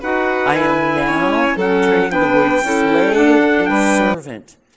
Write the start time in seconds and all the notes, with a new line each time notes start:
0.00 D#4 F#4 B4 F#5
0.52 E4 G#5
1.06 C#4 C#5
1.56 F#3 C#4 A4 F#5
2.09 B3 D4 B4 G5
2.62 C#4 E4 A4
3.11 D4 F#5
3.66 G3 B4 G5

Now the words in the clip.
I am now turning the word slave and servant